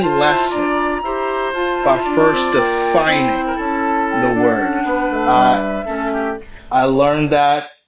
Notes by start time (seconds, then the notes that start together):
0.00 F4 C5 A5
0.25 E4
0.50 D4 D5 A#5
1.02 E4 G4 C5
1.52 F4 A5
1.81 E4
2.03 D4 D5
2.31 C4
2.53 A#3 G5
3.05 C4 E4 C5
3.46 A#4
3.55 C#4 A4 A5
4.10 G5
4.33 D4 F#5
4.58 C#4
4.85 B3 B4
5.09 A3
5.33 G3 E5
5.85 A3 C#4 A4
6.12 G4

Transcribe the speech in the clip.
lesson by first defining the word. Uh, I learned that